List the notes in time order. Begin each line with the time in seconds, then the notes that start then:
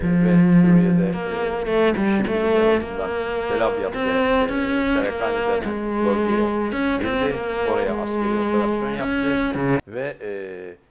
0.02 F3
1.13 A#3
1.66 A3
1.96 G3
2.27 A3
2.81 A#3
3.94 C4
4.49 C#4
5.05 A#3
5.64 G#3
6.72 C#4
7.03 C4
7.30 A#3
7.87 G#3
8.98 C#4
9.55 C#3